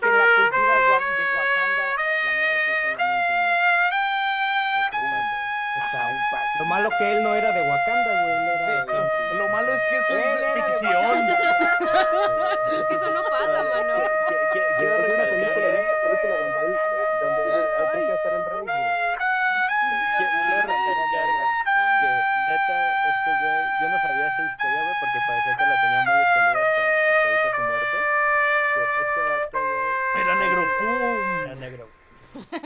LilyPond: \new Staff \with { instrumentName = "trumpet" } { \time 4/4 \tempo 4 = 61 ais'8 c''8 cis''4 dis''4 f''4 | g''4 gis''2 f''4~ | f''4 dis''2 f''4 | dis''1~ |
dis''2. f''8 fis''8 | gis''4 ais''4 g''2~ | g''4 gis''4 g''8 f''8 dis''4 | d''2 c''2 | }